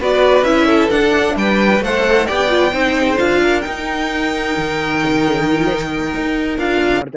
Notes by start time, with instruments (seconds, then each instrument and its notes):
0.00 cello B3, viola F#4, violin B4 D5
0.42 cello C#4, viola E4, violin E5
0.65 violin A4
0.89 viola D4, cello D4, violin F#5
1.35 cello G3, violin B4 G5
1.80 cello A3, viola A4, violin C5 F#5
2.26 cello B3, viola G4, violin D5 G5
2.48 viola F4
2.72 cello C4, viola D#4, violin C5
3.17 cello D4, viola F4, violin F5
3.41 violin A#4
3.61 viola D#4, cello D#4, violin G5
4.57 cello D#3
6.14 cello D#4
6.58 cello D4, viola F4, violin F5